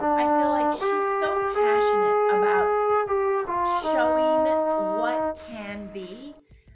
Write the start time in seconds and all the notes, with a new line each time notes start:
0.00 D4
0.80 G4
1.55 G#4
3.07 G4
3.47 F4
3.83 D#4